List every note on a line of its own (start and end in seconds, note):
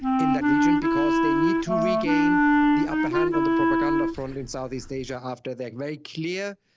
0.00 0.39 C4
0.39 0.80 D4
0.80 1.63 E4
1.65 2.04 A3
2.04 2.87 D4
2.87 3.08 D#4
3.11 3.30 F4
3.30 4.13 E4